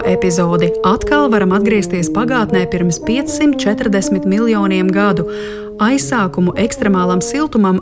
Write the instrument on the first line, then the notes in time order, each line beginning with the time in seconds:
tuba
0.00 A#3
0.49 A3
0.98 G#3
1.50 G3
1.76 F3
1.97 D#3
2.48 A#3
3.02 D#4
3.27 D4
3.50 C4
4.02 D4
4.51 D#4
5.00 G#3
5.99 C#3
6.53 C#4
6.76 C4
6.97 A#3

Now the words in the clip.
epizodi atkal varam atgriezties pagātnē pirms 540 miljoniem gadu. Aizsākumu ekstremālam siltumam